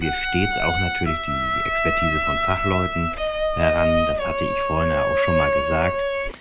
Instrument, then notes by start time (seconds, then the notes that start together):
violin
0.01 F#5
1.05 E5
3.17 D#5
4.18 C#5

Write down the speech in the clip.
wir stets auch natürlich die Expertise von Fachleuten heran. Das hatte ich vorhin ja auch schon mal gesagt.